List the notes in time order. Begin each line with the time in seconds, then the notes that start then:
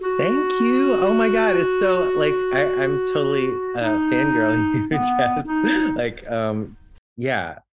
0.00 F#4
3.80 D#4
4.88 B3
5.44 D#4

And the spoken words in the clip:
Thank you. Oh my God. It's so like I, am totally uh fangirling you, Jess. like, um, yeah,